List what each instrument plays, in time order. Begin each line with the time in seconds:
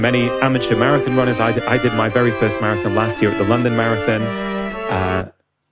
0.00 cello C4, viola G4, violin C5 D#5
0.51 cello B3, viola F4, violin G4 D5
1.05 cello C4, viola D#4, violin G5
1.33 violin D#5
1.57 cello D4, viola A#4, violin D5 F5
1.83 viola G#4
2.07 cello E4, viola G4, violin C5 G5
2.61 viola F4, cello F4, violin A5
2.88 violin D5
3.15 cello C#4, viola E4, violin E5
3.65 cello D4, viola A4, violin D5 F5
4.18 cello G3, viola A#4, violin E5
4.71 cello A3, viola A4, violin C#5
4.97 viola G4